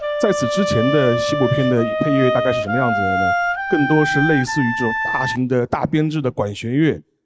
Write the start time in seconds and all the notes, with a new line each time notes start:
0.00 D5
1.75 D#5
2.66 F5
3.55 G5
4.46 A5